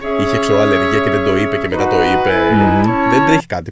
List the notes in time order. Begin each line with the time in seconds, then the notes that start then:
0.00 C#4 G#4 C#5 E5
1.70 D#4 F#4 B4 F#5
2.26 E4 G#5
2.58 D#4
2.84 C#4 C#5 A5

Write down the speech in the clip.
είχε ξέρω, αλλεργία και δεν το είπε και μετά το είπε. Μμμ. Δεν τρέχει κάτι.